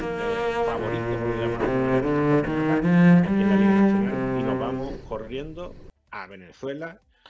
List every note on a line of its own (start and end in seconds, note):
0.00 0.79 A#3
0.79 1.60 A#2
1.65 2.03 C3
2.03 2.43 D3
2.46 2.82 D#3
2.82 3.23 F3
3.27 4.07 G3
4.07 4.88 C3